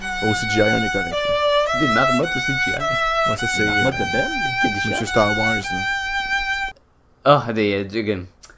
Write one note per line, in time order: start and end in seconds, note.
0.00 1.11 F#5
1.11 1.66 D5
1.66 2.22 E5
2.23 2.79 F#5
2.80 3.36 E5
3.38 3.91 F#5
3.91 5.03 G5
5.06 5.62 F#5
5.63 6.72 G5